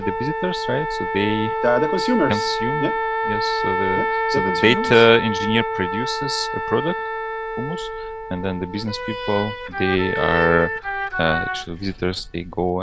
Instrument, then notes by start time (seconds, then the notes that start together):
oboe
0.00 A4
8.86 B4
9.72 G4
9.97 A4
10.83 G4
11.11 F#4